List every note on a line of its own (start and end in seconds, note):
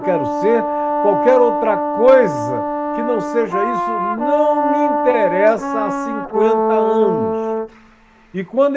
0.00 3.49 D4
3.50 4.18 F4
4.18 5.57 D4
5.58 6.28 C#4
6.29 7.68 A3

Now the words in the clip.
quero ser. Qualquer outra coisa que não seja isso não me interessa há 50 anos. E quando